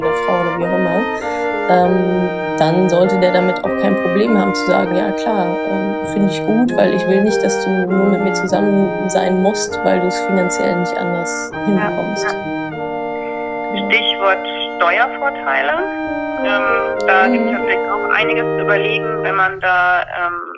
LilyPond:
<<
  \new Staff \with { instrumentName = "trumpet" } { \time 4/4 \tempo 4 = 99 d''4 dis''4 f''4 g''4~ | g''4 f''4 dis''4 f''4 | g''2. gis''4 | g''4 f''4 g''2 |
f''2. g''4~ | g''4 f''2.~ | f''2 g''2 | f''2 dis''2 | }
  \new Staff \with { instrumentName = "horn" } { \time 4/4 ais'4. a'8 ais'2~ | ais'2 c''4 ais'4~ | ais'2. c''4 | ais'4 gis'4 g'8 gis'8 ais'4~ |
ais'1~ | ais'1~ | ais'2. c''4~ | c''4 ais'8 gis'8 g'2 | }
  \new Staff \with { instrumentName = "trombone" } { \time 4/4 f'4 dis'4 d'4 dis'4~ | dis'4 d'4 g'4 f'4 | dis'2. gis4 | ais4 c'8 d'8 dis'2 |
d'2. dis'4~ | dis'4 d'2.~ | d'2 dis'2~ | dis'4 d'4 ais2 | }
  \new Staff \with { instrumentName = "tuba" } { \time 4/4 ais4 c'4 ais8 gis8 g8 f8 | dis4 ais4 c'4 d'4 | dis'2 dis4 f4 | g4 f4 dis8 f8 g8 gis8 |
ais2. dis8 f8 | g8 dis8 ais2.~ | ais2 dis'8 d'8 c'8 ais8 | gis4 ais4 dis2 | }
>>